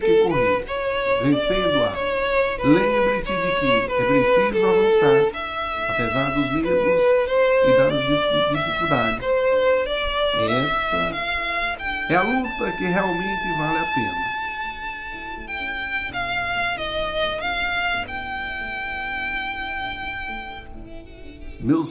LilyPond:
\new Staff \with { instrumentName = "violin" } { \time 4/4 \tempo 4 = 93 a'8 b'8 cis''4 d''4 cis''4 | b'4 cis''4 b'4 a'4~ | a'16 e''2 b'4 c''8.~ | c''16 d''4 e''4 c''4 d''8.~ |
d''16 e''4 f''4 g''4 a''8.~ | a''1 | g''4 f''4 dis''4 f''4 | g''1 | }